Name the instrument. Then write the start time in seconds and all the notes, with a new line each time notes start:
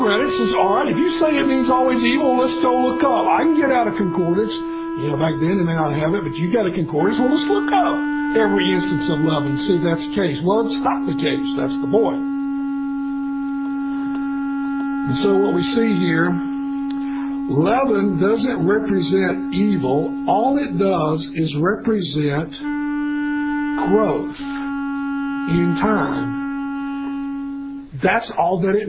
clarinet
0.00 F#4
0.88 E4
6.95 D4
10.43 C#4
22.60 D4
24.38 C#4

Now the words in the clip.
read it, says, all right, if you say it means always evil, let's go look up. I can get out a concordance. You know, back then they may not have it, but you got a concordance. Well, let's look up every instance of love and see if that's the case. Well, it's not the case. That's the point. And so what we see here Leaven doesn't represent evil. All it does is represent growth in time. That's all that it